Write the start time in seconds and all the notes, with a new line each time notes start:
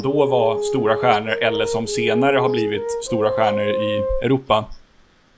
0.00 G#4
1.25 A#4
1.83 G#4
2.74 A#4
3.06 C5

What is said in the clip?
då var stora stjärnor eller som senare har blivit stora stjärnor i Europa?